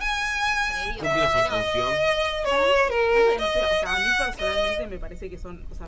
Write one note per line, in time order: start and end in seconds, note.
0.00 0.96 G#5
1.03 1.49 E5
1.49 2.44 D#5
2.44 2.90 C#5
2.90 3.38 A#4
3.38 3.85 D#5
3.85 4.33 F#5
4.38 4.86 D#5